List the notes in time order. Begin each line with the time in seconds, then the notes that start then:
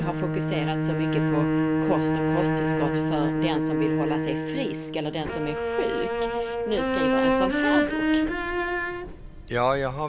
0.00 D#3
5.28 A#3
6.77 C4
7.50 D4
7.89 D#4
8.28 F4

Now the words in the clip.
har fokuserat så mycket på kost och kosttillskott för den som vill hålla sig frisk eller den som är sjuk, nu skriver en sån här bok. Ja, jag har